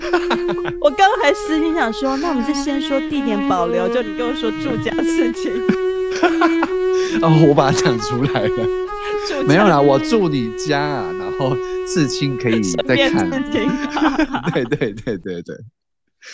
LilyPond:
\new Staff \with { instrumentName = "viola" } { \time 4/4 \tempo 4 = 135 f'2 gis'2~ | gis'4 cis'4 dis'4 cis'4 | ais4 dis'2 e'4 | fis'2 e'4 fis'4 |
e'4 fis'4 gis'8 fis'4. | gis'4 fis'8 e'8 dis'4 fis'4~ | fis'1~ | fis'4 e'4 d'2 | }